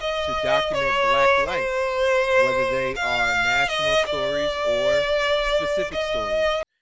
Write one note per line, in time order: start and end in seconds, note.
0.00 0.73 D#5
0.73 1.46 C#5
1.46 2.94 C5
2.95 3.68 F5
3.68 4.05 D#5
4.06 5.91 D5
5.92 6.63 D#5